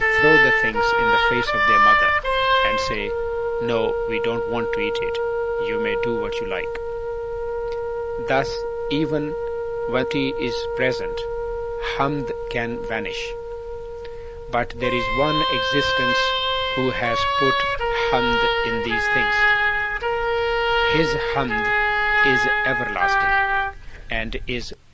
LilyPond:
\new Staff \with { instrumentName = "oboe" } { \time 4/4 \tempo 4 = 81 a'4 ais'4 d''4 c''4 | ais'1~ | ais'1~ | ais'1~ |
ais'1 | c''2. cis''4 | ais'4. gis'4. ais'4~ | ais'4 gis'2 g'4 | }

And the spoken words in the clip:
throw the things in the face of their mother and say, No, we don't want to eat it. You may do what you like. Thus, even when he is present, Hamd can vanish. But there is one existence who has put Hamd in these things. His Hamd is everlasting and is